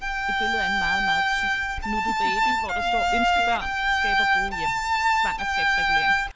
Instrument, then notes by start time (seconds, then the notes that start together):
violin
0.00 G5
1.82 A5
2.68 F5
3.61 G5
4.51 A5
5.38 G5